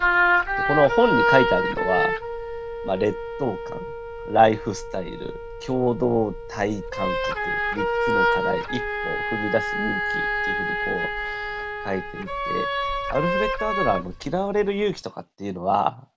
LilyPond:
\new Staff \with { instrumentName = "oboe" } { \time 4/4 \tempo 4 = 137 f'4 g'4 ais'2 | a'4 ais'2.~ | ais'1~ | ais'2.~ ais'8. c''16~ |
c''8. gis'4 ais'2 gis'16~ | gis'1~ | gis'1 | cis''2 c''4 cis''4 | }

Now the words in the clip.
で、この本に書いてあるのは、まあ、劣等感、ライフスタイル、共同体感覚、3つの課題、一歩踏み出す勇気っていうふうにこう書いていて、アルフレッド・アドラーの嫌われる勇気とかっていうのは、